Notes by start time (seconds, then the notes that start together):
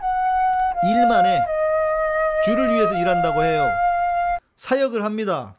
0.00 F#5
0.74 F5
1.46 D#5
2.92 F5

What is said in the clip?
일만 해. 주를 위해서 일한다고 해요. 사역을 합니다.